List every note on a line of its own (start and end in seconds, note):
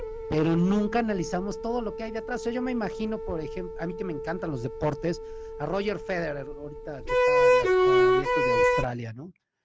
0.00 7.06 A4
7.08 7.64 B4
7.64 8.22 F#4
8.24 8.83 B4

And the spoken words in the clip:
Pero nunca analizamos todo lo que hay detrás. yo me imagino, por ejemplo, a mí que me encantan los deportes, a Roger Federer, ahorita que estaba el abierto de Australia, ¿no?